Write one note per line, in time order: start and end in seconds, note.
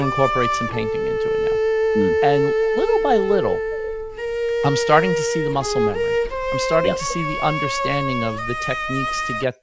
0.00 0.70 D5
0.72 4.17 A4
4.17 5.57 A#4
5.60 5.94 G#4
5.94 6.29 A#4
6.29 6.99 C5
6.99 8.38 C#5
8.38 9.42 D#5